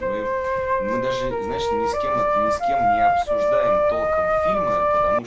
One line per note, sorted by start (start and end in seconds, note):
0.00 1.30 C5
1.30 1.92 A#4
1.92 2.58 D5
2.59 3.24 F5
3.26 3.90 D5
3.90 4.54 D#5
4.54 5.19 D5